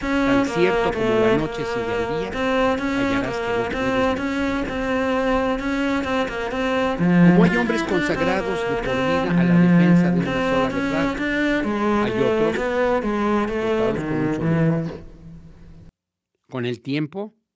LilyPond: \new Staff \with { instrumentName = "cello" } { \time 4/4 \tempo 4 = 129 cis'4 ais4 a4 ais4~ | ais4 c'4 cis'4 ais4 | c'4 cis'4 c'2 | cis'4 c'8 ais8 c'4 f4 |
f'8 e'8 d'8 c'8 ais4 c'4 | f2 c'4 cis'4 | d'4 gis4 a4 b4 | gis4 a4 dis4 e4 | }